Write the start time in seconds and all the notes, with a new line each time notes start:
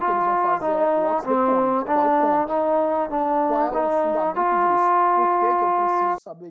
0.00 F4
0.61 D#4
1.23 C4
1.87 D4
2.47 D#4
3.10 D4
3.73 D#4
4.35 F4